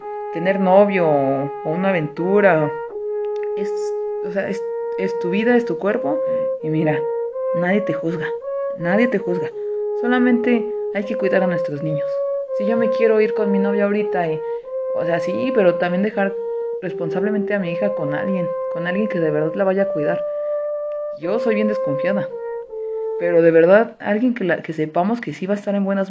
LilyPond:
\new Staff \with { instrumentName = "horn" } { \time 4/4 \tempo 4 = 82 gis'2. ais'4 | gis'2 ais'2 | c''4 ais'4 c''8 cis''8 ais'8 cis''8 | c''8 ais'8 gis'2 c''4 |
cis''4 c''4 ais'4 gis'8 ais'8 | c''2 ais'4 g'4 | c''2. d''4~ | d''4 c''4. ais'8 a'4 | }